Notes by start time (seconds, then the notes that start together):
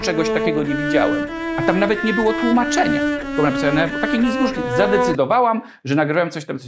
0.00 A3
0.67 D4
1.27 E4
1.94 F4
2.26 E4
2.56 D4
3.22 C#4
3.89 D4
4.21 C4
4.55 B3